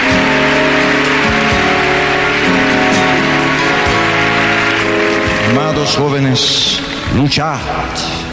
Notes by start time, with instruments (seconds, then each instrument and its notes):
0.00 tuba C4, trombone D#4, horn G#4, trumpet D#5
1.20 tuba C#4, trombone C#4, trumpet F5
2.42 tuba C4, trombone D#4, trumpet F#5
3.56 tuba C#4, trombone C#4, trumpet F5
4.79 tuba G#3, trombone C4, trumpet D#5